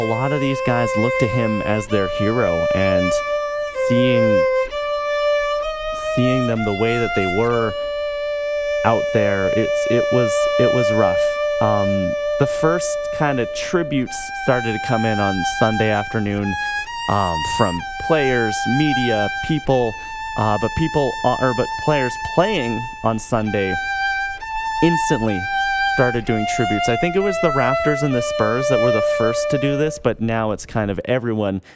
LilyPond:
\new Staff \with { instrumentName = "violin" } { \time 4/4 \tempo 4 = 64 c''2 d''2 | c''4 d''4 dis''4 f''4 | d''1~ | d''2. g''4~ |
g''4. gis''8 ais''4 g''4~ | g''4 a''2.~ | a''4 g''4 a''4 g''4 | f''4 e''4 d''2 | }